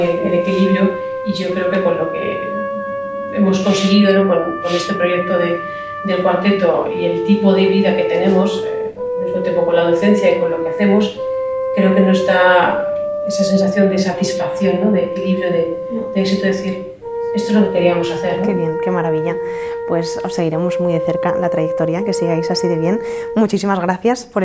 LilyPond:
\new Staff \with { instrumentName = "horn" } { \time 4/4 \tempo 4 = 82 c''2 cis''2~ | cis''4 d''2.~ | d''4~ d''16 a'2~ a'8.~ | a'16 b'2. c''8.~ |
c''4~ c''16 d''2 c''8.~ | c''2.~ c''16 ais'8.~ | ais'1 | c''2 ais'2 | }